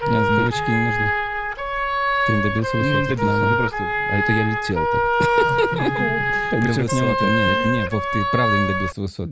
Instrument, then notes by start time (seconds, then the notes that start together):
oboe
0.00 A#4
0.50 G#4
1.57 C#5
2.62 C5
3.17 A#4
3.71 G#4
4.74 A#4
5.77 G#4
6.87 C5
7.90 C#5